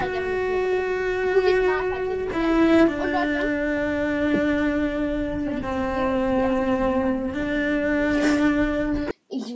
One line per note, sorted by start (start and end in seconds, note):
0.00 2.28 F#4
2.33 2.87 E4
2.87 5.61 D4
5.61 7.33 C4
7.33 9.07 D4